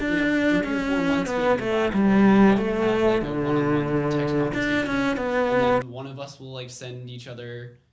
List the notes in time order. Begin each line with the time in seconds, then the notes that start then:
0.00 D4
0.63 C#4
1.26 B3
1.59 A3
1.93 G3
2.57 A3
3.22 D3
4.54 D4
4.86 C#4
5.16 B3